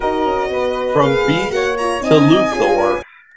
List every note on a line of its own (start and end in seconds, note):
0.00 0.25 D#4
0.00 0.99 F#4
0.00 0.49 A#4
0.00 1.01 D#5
0.25 0.49 C#4
0.49 0.99 B3
0.49 1.52 B4
0.99 1.24 A#3
0.99 1.49 G#4
0.99 1.51 F5
1.26 1.51 G#3
1.49 2.01 A#3
1.49 1.75 F#4
1.49 2.04 C#5
1.49 1.76 F#5
1.77 1.99 F4
1.77 2.02 A#5
1.99 2.51 C4
1.99 2.50 D#4
1.99 2.52 D#5
1.99 3.03 G#5
2.50 3.03 C#4
2.50 3.00 F4
2.50 2.75 G#4
2.75 2.87 A#4
2.87 3.00 B4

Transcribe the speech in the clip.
From Beast to Luthor.